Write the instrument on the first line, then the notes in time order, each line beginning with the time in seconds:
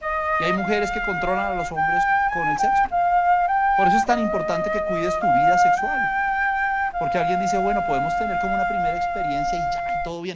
flute
0.01 D#5
0.57 F5
1.75 G5
2.28 G#5
2.58 G5
2.91 F5
3.47 G5
4.05 D#5
5.21 F5
5.76 G5
6.93 F5